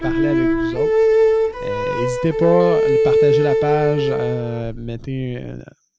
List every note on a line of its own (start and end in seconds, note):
0.00 0.75 E4
0.75 1.52 A4
1.52 2.29 B4
2.30 4.60 A4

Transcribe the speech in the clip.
Parler avec vous autres. Euh, N'hésitez pas à partager la page, euh, mettez, euh,